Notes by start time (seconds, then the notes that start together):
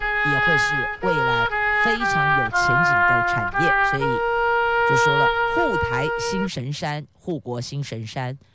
0.00 G#4
1.02 A#4
1.50 G#4
1.99 G4
2.51 F4
3.52 G4
3.99 A#4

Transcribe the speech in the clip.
也会是未来非常有前景的产业，所以就说了护台新神山、护国新神山